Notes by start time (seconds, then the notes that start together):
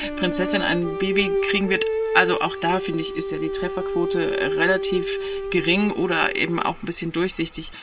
0.00 D4
0.81 G4
1.62 A4
2.44 G4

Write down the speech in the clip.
Prinzessin ein Baby kriegen wird. Also auch da finde ich, ist ja die Trefferquote relativ gering oder eben auch ein bisschen durchsichtig.